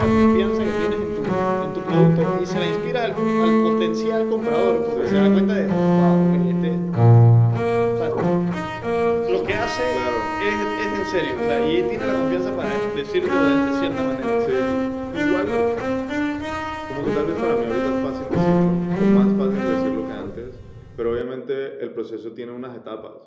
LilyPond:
\new Staff \with { instrumentName = "double bass" } { \time 4/4 \tempo 4 = 95 a4 gis4 fis4 e8 fis8 | gis4 a2 ais4 | g4 f2 ais,4 | ais4 f8 dis'8 ais4 dis'4~ |
dis'2 ais4 c'4 | gis4 cis'4 c'8 ais8 c'4 | d'8 ais8 c'8 d'8 dis'4 gis8 ais8 | c'4 f4 g4 c'4 | }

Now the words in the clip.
la confianza que tienes en tu, en tu producto y se la inspira al, al potencial comprador porque Sí. se da cuenta de, wow, ok, este... O sea, lo que hace Claro. es, es en serio, o sea, y tiene la confianza para decírtelo de, de cierta manera, ¿no? Sí, igual, como que tal vez para mí ahorita es fácil decirlo, o más fácil decirlo que antes, pero obviamente el proceso tiene unas etapas.